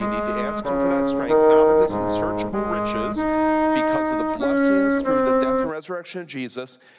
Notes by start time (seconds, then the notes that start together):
0.00 G#3
0.63 C#3
1.27 D#3
1.88 G#2
2.52 G#3
3.15 D#4
4.39 C#4
5.04 C4